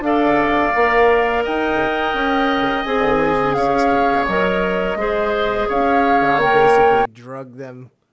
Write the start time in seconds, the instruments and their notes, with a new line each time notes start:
0.00 bassoon D4, clarinet A4, oboe D5, flute F5
0.75 bassoon A#3, clarinet A#4
1.43 bassoon D#4, oboe D#5, flute G5
2.13 bassoon C#4
2.84 bassoon C4, clarinet G#4, flute G#5
3.54 bassoon C#4, oboe C#5, flute F5
4.27 bassoon F#3, clarinet A#4, flute D#5
4.95 bassoon G#3, clarinet G#4, oboe C5
5.68 bassoon C#4, oboe C#5, flute F5
6.37 bassoon A#3, clarinet A#4, flute G5